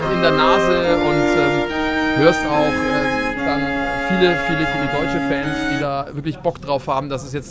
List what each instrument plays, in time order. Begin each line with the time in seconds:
0.00 bassoon C4, viola G4, oboe C5, violin D#5
0.82 bassoon D4, viola F4, oboe A#4, violin F5
1.69 bassoon D#4, viola D#4, violin G5
2.50 bassoon C4, oboe G#4, violin G#5
3.34 bassoon C#4, viola C#4, violin F5
5.41 viola D#4, violin F#5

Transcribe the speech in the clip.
in der Nase und ähm, hörst auch äh, dann viele, viele, viele deutsche Fans, die da wirklich Bock drauf haben, dass es jetzt